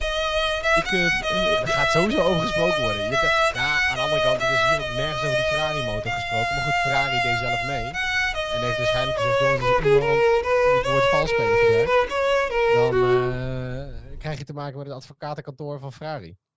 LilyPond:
\new Staff \with { instrumentName = "violin" } { \time 4/4 \tempo 4 = 144 dis''4. e''8 fis''4 dis''4 | e''4 dis''2~ dis''8 e''8~ | e''8 fis''4 dis''4 e''4 dis''8~ | dis''2~ dis''8 f''4.~ |
f''2. fis''4 | dis''2 cis''4 b'8 gis'8 | ais'4 b'4 cis''4 ais'4~ | ais'8 b'8 cis''4 ais'4 fis'4 | }